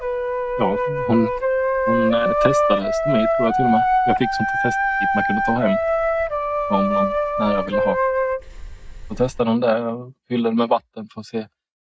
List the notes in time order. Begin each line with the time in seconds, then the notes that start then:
0.00 B4
1.40 C5
2.10 D5
2.81 E5
3.48 F#5
4.20 G5
5.59 E5
6.29 D5
7.71 C5